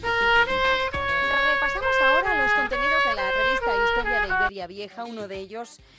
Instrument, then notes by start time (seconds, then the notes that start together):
oboe
0.03 A#4
0.46 C5
0.92 C#5
1.80 C5
2.24 G#4
2.71 C#5
3.17 C5
3.61 A#4
4.04 G#4
4.29 F#4